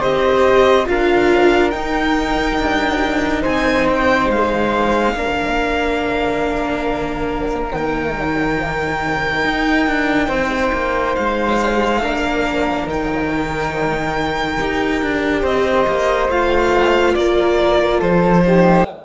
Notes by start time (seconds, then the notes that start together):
0.00 C4 G4 C5 D#5
0.85 D4 F4 A#4 F5
1.70 D#4 G5
2.58 D4
3.41 C4 C5 G#5
3.89 G5
4.29 G#3 F5
5.14 A#3 D4 A#4
7.73 D#3 D#4 G5
9.44 D#4
9.86 D4
10.27 C4 C5
10.72 A#3
11.15 G#3 F5
12.01 A#3 D4 A#4
12.87 D#3 D#4 G5
14.59 D#4 G4
15.01 D4
15.41 C4 C5 D#5
15.87 A#3
16.28 A3 F4 F5
17.14 A#3 A#4 D5
17.99 F3 A4 C5
18.46 D#4 G4